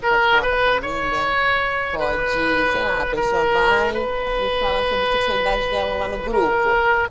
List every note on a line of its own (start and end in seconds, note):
0.02 0.42 A#4
0.42 0.81 B4
0.81 1.99 C#5
1.99 3.16 B4
3.16 3.93 A#4
3.93 6.30 B4
6.32 7.08 A#4